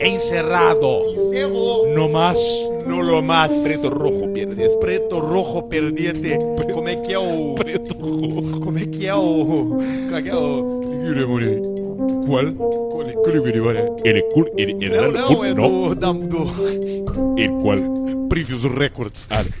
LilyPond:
\new Staff \with { instrumentName = "tuba" } { \time 4/4 \tempo 4 = 105 ais4 a4 g4 a4 | ais4 c'4 d'4 g4 | a4 ais4 dis4 ais4~ | ais2 dis2 |
dis'4 c'4 b2 | g4 c'4 ais4 a4 | ais8 a4 g8 a8 b8 c'4 | f4 g4 c'2 | }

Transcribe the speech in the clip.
Encerrado. Encerrou. No más. No lo más. Preto rojo, pierde. Preto rojo perdiete. Como é que é o. Preto rojo. Como é que é o. Como é que é o. Qual? Ele cul, ele, ele Não, não, é do. Da, do... qual? Previous records. Ah,